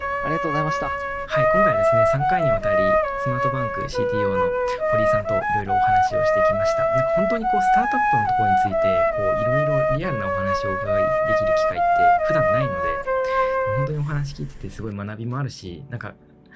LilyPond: \new Staff \with { instrumentName = "flute" } { \time 4/4 \tempo 4 = 138 cis''2. dis''4 | e''4 fis''8 e''8 dis''4 cis''4~ | cis''4 b'2 dis''4 | e''8 gis''8 fis''4 dis''4 e''4~ |
e''4 fis''4 gis''4 fis''4 | e''4 dis''2 cis''4~ | cis''4 dis''2 f''4 | dis''4 cis''4 c''2 | }